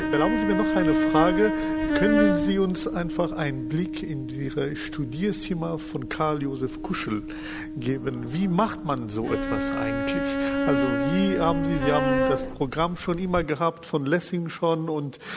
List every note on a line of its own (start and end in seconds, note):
0.00 1.89 D#4
1.89 2.50 D4
2.50 9.27 D#4
9.27 11.80 C#4
11.80 12.43 C4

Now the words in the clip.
Erlauben Sie mir noch eine Frage. Können Sie uns einfach einen Blick in Ihre Studierzimmer von Karl Josef Kuschel geben? Wie macht man so etwas eigentlich? Also wie haben Sie, Sie haben das Programm schon immer gehabt, von Lessing schon und